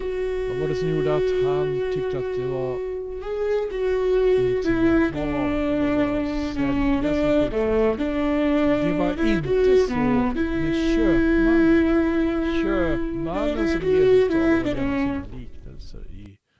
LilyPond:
\new Staff \with { instrumentName = "viola" } { \time 4/4 \tempo 4 = 126 fis'1~ | fis'2~ fis'8. gis'4 fis'16~ | fis'4.~ fis'16 e'4 d'4~ d'16~ | d'4.~ d'16 cis'4 d'4 a16~ |
a8. d'2~ d'8 e'8 fis'16~ | fis'8. b4 e'2~ e'16~ | e'1 | d'8 e'8 fis'4 e'8. d'16 cis'4 | }